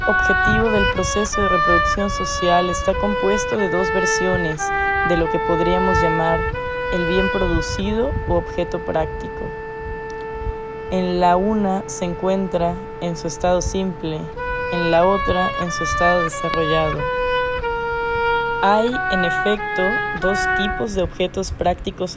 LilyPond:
\new Staff \with { instrumentName = "oboe" } { \time 4/4 \tempo 4 = 92 fis'4 b'8 cis''8 d''4 cis''4~ | cis''8 b'4 a'4. g'4 | a'2 b'2 | a'1~ |
a'1~ | a'2 b'4 cis''4 | d''4 cis''4 b'4 ais'4~ | ais'4 fis'4 gis'4 fis'4 | }